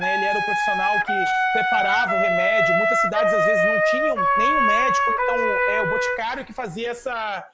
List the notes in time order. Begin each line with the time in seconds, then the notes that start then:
0.00 G#5
1.06 F#5
2.07 E5
3.13 D#5
4.16 C#5
5.17 B4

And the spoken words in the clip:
né? Ele era o profissional que preparava o remédio. Muitas cidades às vezes não tinham nenhum médico, então é o boticário que fazia essa